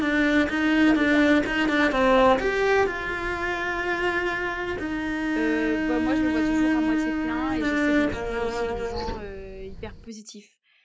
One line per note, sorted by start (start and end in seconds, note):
0.00 0.48 D4
0.49 0.95 D#4
0.95 1.43 D4
1.46 1.68 D#4
1.68 1.91 D4
1.91 2.39 C4
2.39 2.86 G4
2.86 4.77 F4
4.79 7.61 D#4
7.61 8.08 D4
8.12 9.07 A#3